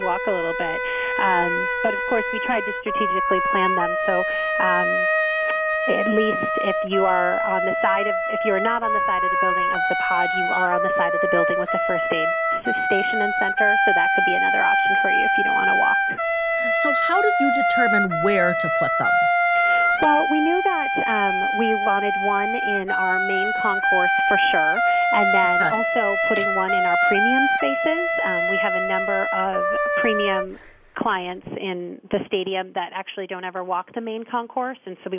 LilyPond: \new Staff \with { instrumentName = "trumpet" } { \time 4/4 \tempo 4 = 63 b'2. cis''4 | dis''2.~ dis''16 e''8.~ | e''4~ e''16 cis''4 fis''4 d''8.~ | d''16 e''4 fis''4 g''4.~ g''16~ |
g''4 e''4 f''4 e''4 | f''4 g''2. | fis''4 g''4 f''4 e''4 | f''8 g''8 e''2 d''4 | }